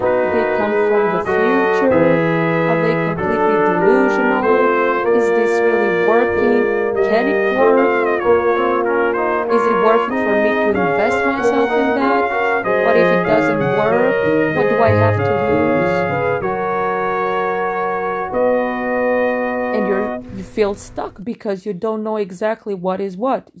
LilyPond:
<<
  \new Staff \with { instrumentName = "trumpet" } { \time 4/4 \tempo 4 = 95 b'2 dis''4 e''4~ | e''4 a'4 ais'4 c''4 | d''2. dis''4~ | dis''16 f''8 dis''16 cis''4 ais'8 c''8 cis''4 |
dis''4 f''4 fis''4 f''4 | dis''4 f''8 fis''8 dis''2 | f''2 cis''2~ | cis''4 dis''2. | }
  \new Staff \with { instrumentName = "horn" } { \time 4/4 fis'4 gis'4 a'4 b'4~ | b'4 a'4 g'4 f'4~ | f'2. g'4 | f'2. ais'4 |
gis'2 ais'4 gis'8 ais'8 | c''4 cis''2 c''4 | cis''4. b'8 ais'2~ | ais'4 b'2. | }
  \new Staff \with { instrumentName = "trombone" } { \time 4/4 dis'4. e'8 fis'4 gis'4~ | gis'4 d'2 c'4 | ais1 | c'4 ais8 c'8 cis'8 dis'8 f'4 |
dis'4 cis'8 c'16 cis'8. dis'8 f'8 fis'8 | gis'2 ais'4 gis'4~ | gis'2 fis'2~ | fis'1 | }
  \new Staff \with { instrumentName = "tuba" } { \time 4/4 b8 ais8 gis4 fis4 e4~ | e4 fis4 g4 a4 | ais2 gis4 g4 | a4 ais2. |
c'4 cis'4 ais4 cis'4 | fis8 f8 dis8 cis8 fis8 dis8 gis8 gis,8 | cis8 dis8 f8 cis8 fis2~ | fis4 b2. | }
>>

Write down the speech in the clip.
did they come from the future are they completely delusional is this really working can it work is it worth it for me to invest myself in that what if it doesn't work? What do I have to lose? And you're you feel stuck because you don't know exactly what is what.